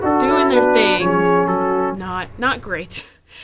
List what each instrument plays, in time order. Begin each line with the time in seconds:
0.00 tuba D4, horn F#4, trombone F#4, trumpet A4
0.25 tuba C#4, trombone E4
0.49 tuba B3, trombone D4, trumpet B4
0.98 tuba F3, trombone C#4, horn G#4, trumpet C#5
1.47 tuba F#3, horn F#4, trumpet A4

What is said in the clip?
doing their thing not not great